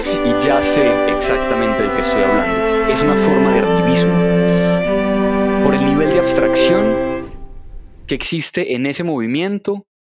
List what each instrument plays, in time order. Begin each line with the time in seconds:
0.00 cello B3, viola D4, violin G4 D5
1.21 cello C4, viola C4, violin E5
1.85 cello B3
2.41 cello A3, violin A4
3.05 cello G3
3.63 cello F3, violin D5
4.84 cello G3, viola B3, violin G4
6.02 cello C3, viola E4, violin C5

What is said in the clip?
y ya sé exactamente de qué estoy hablando. Es una forma de artivismo. Por el nivel de abstracción que existe en ese movimiento